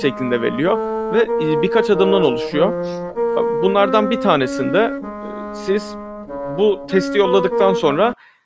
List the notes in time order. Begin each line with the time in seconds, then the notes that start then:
0.00 G#3
0.64 A3
1.26 A#3
1.92 D#3
2.50 F3
3.14 A#3
3.76 C4
4.39 C#4
5.01 G#3
6.26 C#3
6.88 C#4
7.21 B3
7.49 A#3
7.82 G#3